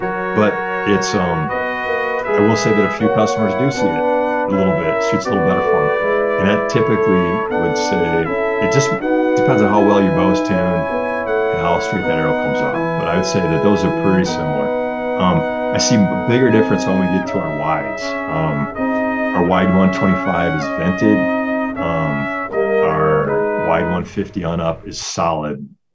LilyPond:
<<
  \new Staff \with { instrumentName = "trumpet" } { \time 4/4 \tempo 4 = 80 cis''2 dis''4 e''4 | fis''2 e''4 d''4~ | d''4 cis''4 fis''4 e''4 | fis''4 gis''2 fis''4~ |
fis''4 gis''2 fis''4~ | fis''2 gis''4 e''4~ | e''4 dis''4 e''4 fis''8 dis''8~ | dis''4 e''4 dis''8 cis''8 b'4 | }
  \new Staff \with { instrumentName = "horn" } { \time 4/4 ais'2 b'2 | cis''4 b'4. ais'8 b'4~ | b'4 a'4. gis'8 a'4 | fis'4 b'4 cis''2 |
b'1~ | b'4. a'8 gis'2~ | gis'1~ | gis'2 ais'4 gis'4 | }
  \new Staff \with { instrumentName = "trombone" } { \time 4/4 fis'2. gis'4 | fis'8 e'8 d'4 e'4 fis'4 | e'2 d'4 e'4 | b4 e'2. |
dis'4 e'2 dis'4~ | dis'1 | cis'4 dis'4 cis'2 | dis'4 cis'4 ais4 dis'4 | }
  \new Staff \with { instrumentName = "tuba" } { \time 4/4 fis2 b8 ais8 gis4 | ais4 b4 cis'4 b8 a8 | gis4 a4 b4 cis'4 | dis'4 e'8 dis'8 cis'8 b8 a4 |
b4 e8 fis8 gis8 e8 b4~ | b2 c'4 cis'4~ | cis'4 c'4 cis'2 | c'4 cis'4 g4 gis4 | }
>>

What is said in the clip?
But it's, um, I will say that a few customers do see it a little bit, shoots a little better for them. And that typically would say it just depends on how well your bow is tuned and how straight that arrow comes off. But I would say that those are pretty similar. Um, I see a bigger difference when we get to our wides. Um, our wide 125 is vented. Um, our wide 150 on up is solid,